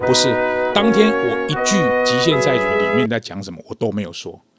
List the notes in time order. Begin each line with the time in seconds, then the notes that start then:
0.00 B3 D#4 F#4 B4
0.76 A#3 C#4 C#5
1.51 B3 F#4 B4 D#5
2.30 F#3 G#4 E5
2.69 G#3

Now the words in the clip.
不是，当天我一句极限赛局里面在讲什么，我都没有说。